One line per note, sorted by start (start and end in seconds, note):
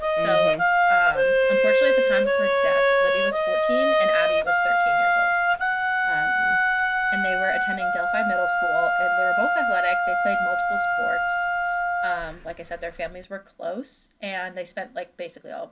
0.00 0.56 D#5
0.58 1.13 F5
1.14 2.25 C5
2.25 3.32 C#5
3.32 4.43 D#5
4.45 5.56 F5
5.59 7.78 F#5
7.78 12.22 F5